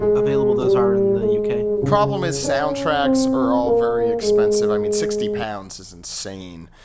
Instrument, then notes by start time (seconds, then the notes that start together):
tuba
0.00 G#3
0.61 G3
1.20 G#3
1.82 C#3
2.43 C#4
3.02 C4
3.66 A#3
4.21 G#3